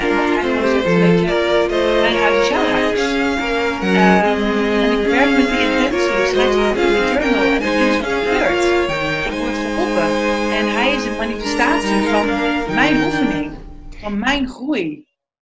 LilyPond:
<<
  \new Staff \with { instrumentName = "violin" } { \time 4/4 \tempo 4 = 142 ais'4 c''2 d''4 | dis''4 cis''4 dis''4 f''4~ | f''4 fis''4 dis''2 | f''2 cis''4 dis''4 |
f''4 g''4 gis''4 f''4~ | f''4 g''4 gis''2~ | gis''2. ais''4~ | ais''8 f''16 ais''16 f''4 g''2 | }
  \new Staff \with { instrumentName = "violin" } { \time 4/4 f'4. g'8 a'4 ais'4 | c''4 ais'4 gis'2 | ais'2 gis'2~ | gis'2 ais'4 c''8 ais'8 |
gis'4 ais'4 c''4 gis'4 | cis''2 c''2~ | c''2. ais'4~ | ais'1 | }
  \new Staff \with { instrumentName = "viola" } { \time 4/4 d'4 c'4 f'2~ | f'2 dis'4 cis'4~ | cis'2 c'2 | cis'4 dis'4 f'8 fis'4. |
f'8 dis'8 cis'4 dis'4 cis'8 dis'8 | f'4 dis'2.~ | dis'2. d'4 | dis'4 d'4 dis'4 d'4 | }
  \new Staff \with { instrumentName = "cello" } { \time 4/4 ais4 a4 f4 ais4 | a4 ais4 c'4 cis'4 | ais4 fis4 gis2 | cis'4 c'4 ais4 gis4 |
cis'8 c'8 ais4 gis4 cis'8 c'8 | ais4 dis4 gis2~ | gis1 | g8 gis8 ais4 dis2 | }
>>